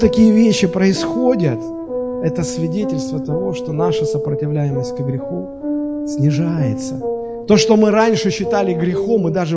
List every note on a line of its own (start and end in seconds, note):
0.00 0.94 B3
0.95 1.87 E4
1.87 2.80 B3
2.80 3.27 C4
3.29 3.75 B3
3.75 4.69 A3
4.70 5.16 B3
5.16 5.60 C#4
5.60 6.54 D4
6.58 7.00 C4
7.00 7.47 A#3
7.48 8.42 A3
8.42 8.89 A#3
8.91 9.37 G3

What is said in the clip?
такие вещи происходят, это свидетельство того, что наша сопротивляемость к греху снижается. То, что мы раньше считали грехом, мы даже